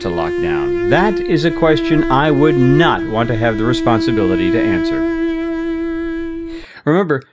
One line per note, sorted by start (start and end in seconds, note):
0.00 1.46 F4
1.47 2.21 E4
2.25 2.97 F4
2.97 6.63 E4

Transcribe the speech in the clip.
to lock down. That is a question I would not want to have the responsibility to answer. Remember,